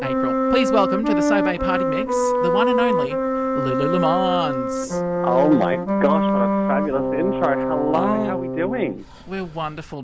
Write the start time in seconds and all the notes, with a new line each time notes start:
0.00 C4
1.02 D4
1.58 C4
2.06 B3
3.08 C4
4.89 F3
5.86 G3
6.91 C3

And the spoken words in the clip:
April. Please welcome to the Sobe Party Mix, the one and only Lulu Lemans. Oh my gosh, what a fabulous intro. Hello, Oh. how are we doing? We're wonderful,